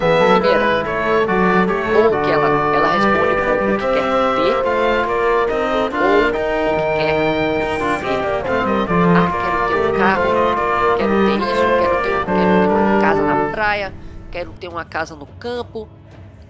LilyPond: <<
  \new Staff \with { instrumentName = "oboe" } { \time 4/4 \tempo 4 = 142 e''4 b'4 cis''4 d''4 | cis''4 d''2.~ | d''4 e''2 f''4 | d''4 dis''4 f''4 g''4~ |
g''1 | f''8 dis''8 d''8 dis''8 d''4. dis''8 | f''8 dis''8 d''4 dis''4 c''4 | d''4 c''4 ais'4 a'4 | }
  \new Staff \with { instrumentName = "horn" } { \time 4/4 gis'8 a'8 b'4 a'2~ | a'2. b'4~ | b'4 c''2. | ais'4. a'8 ais'2~ |
ais'2. dis''8 d''8 | c''8 ais'8 a'4 ais'2 | c''4 ais'2 c''4~ | c''8 ais'8 a'4. g'4 fis'8 | }
  \new Staff \with { instrumentName = "trombone" } { \time 4/4 b4 e'2 fis'4 | g'8 e'8 fis'2 g'4~ | g'2. f'4~ | f'4 dis'4 f'4 dis'4~ |
dis'2~ dis'8 f'8 g'4 | c'4 f'2 g'4 | f'2 g'4 f'4~ | f'8 g'8 d'2. | }
  \new Staff \with { instrumentName = "cello" } { \time 4/4 e8 fis8 gis4 a4 fis4 | a4 d2 g8 a8 | b8 g8 c'4. ais8 a4 | ais4 c'4 d'4 dis'4 |
dis2 dis'8 d'8 c'8 ais8 | a8 g8 f4 ais4 a8 g8 | a4 ais4 g4 a4 | ais4 fis4 g4 d4 | }
>>